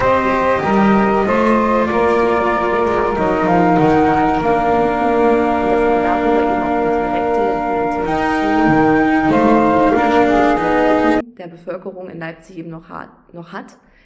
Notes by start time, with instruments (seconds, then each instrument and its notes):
0.00 double bass C4, cello G4, saxophone C5, flute D#5
0.63 double bass G3, saxophone A#4
1.26 double bass A3, cello F4, saxophone C5
1.85 double bass A#3, saxophone A#4, flute D5
2.85 double bass G#3
3.16 double bass F#3, cello D#4, flute D#5
3.46 double bass F3, flute F5
3.76 double bass D#3, flute F#5
4.40 double bass A#3, cello D4, flute F5
8.05 double bass D#4, cello D#4, flute G5
8.67 double bass D#3
9.28 double bass A3, saxophone C5, flute F5
9.95 double bass A#3, cello D4, saxophone A#4
10.26 saxophone G#4
10.57 double bass B3, cello D#4, flute D#5